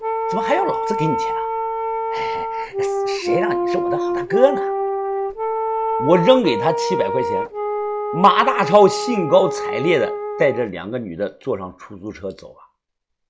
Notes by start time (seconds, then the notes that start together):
0.00 A4
2.69 G4
3.19 F4
4.25 G4
5.34 A4
6.40 A#4
7.50 G#4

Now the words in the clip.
怎么还要老子给你钱啊？谁让你是我的好大哥呢？我扔给他七百块钱，马大超兴高采烈的带着两个女的坐上出租车走了。